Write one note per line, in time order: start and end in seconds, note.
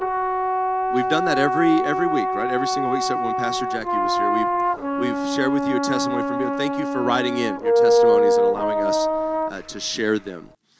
0.00 3.81 F#4
3.81 4.77 F4
4.77 7.61 C#4
7.61 8.56 A#3
8.58 9.53 D#4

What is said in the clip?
we've done that every every week, right? Every single week, except when Pastor Jackie was here. We've we've shared with you a testimony from you. And thank you for writing in your testimonies and allowing us uh, to share them.